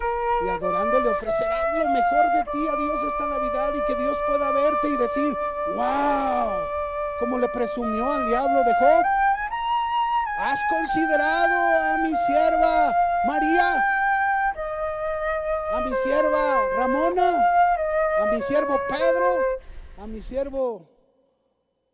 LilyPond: \new Staff \with { instrumentName = "flute" } { \time 4/4 \tempo 4 = 98 ais'4 d''4 e''4 f''4 | d''1~ | d''1~ | d''8. dis''4 f''4 g''8 gis''16 ais''8~ |
ais''8. gis''4 g''2 f''16~ | f''4.~ f''16 g''2 dis''16~ | dis''2 c''2 | f''4 dis''4 cis''4 c''4 | }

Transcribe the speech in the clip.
y adorándole? ¿Ofrecerás lo mejor de ti a Dios esta Navidad y que Dios pueda verte y decir, wow, como le presumió al diablo de Job? ¿Has considerado a mi sierva María? ¿A mi sierva Ramona? ¿A mi siervo Pedro? ¿A mi siervo